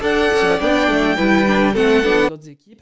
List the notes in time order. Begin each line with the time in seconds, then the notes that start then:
0.00 D4 A4 D5 F#5
0.34 C#4
0.59 B3 D4 G5
0.87 A3
1.16 G3 E4 B4
1.47 D4
1.73 A3 C4 A4 F#5
2.03 B3 D4